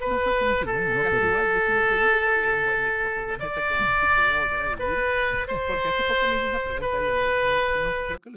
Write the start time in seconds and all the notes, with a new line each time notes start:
0.00 B4
0.66 A4
3.39 D5
4.79 B4
5.47 C5
6.81 B4